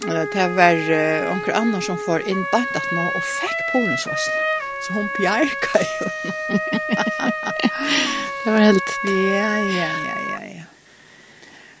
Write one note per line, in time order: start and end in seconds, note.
0.01 2.31 G#4
2.31 3.46 C#5
3.46 4.04 E5
4.06 4.59 D#5
4.59 5.75 C#5
5.77 8.06 D#5
8.06 10.36 C#5